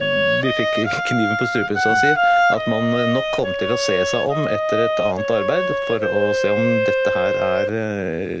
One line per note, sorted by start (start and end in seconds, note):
0.00 0.42 C#5
0.42 0.85 D#5
0.85 1.70 F5
1.74 2.16 F#5
2.16 2.55 F5
2.55 3.41 D#5
3.42 4.27 C#5
4.28 5.14 D#5
5.14 6.00 C#5
6.00 7.69 C5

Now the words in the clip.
vi fikk kniven på strupen, så å si. At man nok kom til å se seg om etter et annet arbeid for å se om dette her er